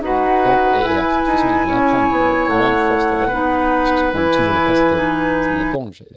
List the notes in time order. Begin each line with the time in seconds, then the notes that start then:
0.00 D#4 F#4 B4 F#5
0.81 E4 G#5
1.27 D#4
1.67 C#4 C#5
2.10 B3
2.47 A3 F#5
3.27 B3 D#4 B4
4.12 E3 E4 G#5
4.94 D#4